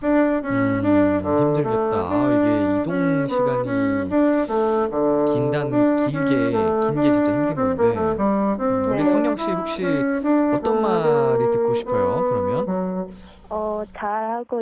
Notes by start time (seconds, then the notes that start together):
0.01 D4
0.42 C#4
0.82 D4
1.22 D3
1.63 A3
2.08 D4
2.87 C#4
3.28 B3
3.64 C#4
4.10 D4
4.47 A3
4.90 D3
5.69 D4
6.12 C#4
6.51 A3
6.94 D4
7.55 C4
7.77 A#3
7.94 A3
8.17 G3
8.57 C4
8.97 D4
9.37 E4
9.81 C#4
10.22 D4
10.61 A3
11.01 A#3
11.85 B3
12.66 F#3